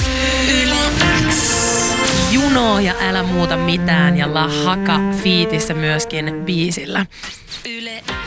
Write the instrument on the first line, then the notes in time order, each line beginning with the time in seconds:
cello
0.00 C4
0.48 D4
0.94 D#4
1.38 A#3
1.88 C4
2.36 D4
2.61 C4
2.84 A#3
3.28 C4
3.75 F3
4.28 D3
4.72 G3
5.21 A3
5.68 A#3
6.11 D#3